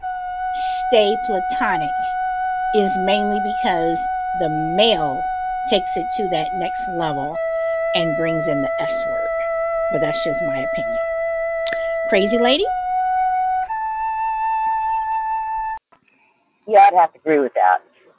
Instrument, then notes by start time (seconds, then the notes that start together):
flute
0.00 F#5
7.30 E5
12.61 F#5
13.67 A5